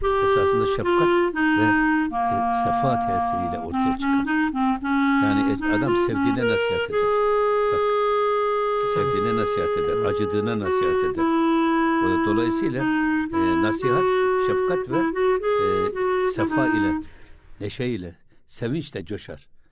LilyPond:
\new Staff \with { instrumentName = "clarinet" } { \time 4/4 \tempo 4 = 113 g'4. f'4 dis'4. | ais2. c'8 cis'8 | dis'8 c'8 cis'4. dis'8 f'8 cis'8 | ais'4 gis'2.~ |
gis'1 | fis'4 e'2. | dis'4 e'4 fis'2 | e'8 fis'8 gis'4 fis'8. e'16 dis'4 | }